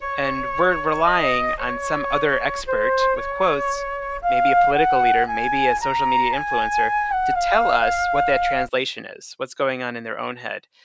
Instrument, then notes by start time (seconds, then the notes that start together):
flute
0.00 C#5
1.04 D#5
1.58 C#5
2.66 C5
3.15 C#5
4.21 F5
4.72 F#5
5.27 G#5
5.80 A#5
6.32 G#5
7.11 F#5
7.35 F5